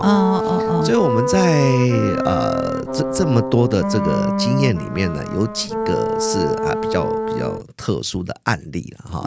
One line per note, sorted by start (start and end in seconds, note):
0.00 0.92 A3
0.92 1.87 B3
1.87 2.83 C4
2.84 3.79 C3
3.79 4.73 G3
4.73 5.68 G#3
5.68 7.58 A3